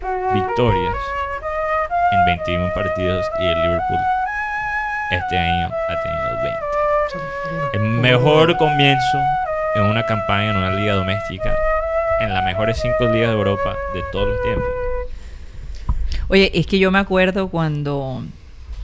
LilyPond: \new Staff \with { instrumentName = "flute" } { \time 4/4 \tempo 4 = 127 fis'4 ais'4 cis''4 dis''4 | f''4 dis''2 e''4 | fis''4 gis''2 fis''4 | e''2 d''4 cis''4~ |
cis''4 b'4 fis''2 | dis''4 e''2. | dis''4 e''4 fis''8 e''8 dis''4 | cis''2 b'2 | }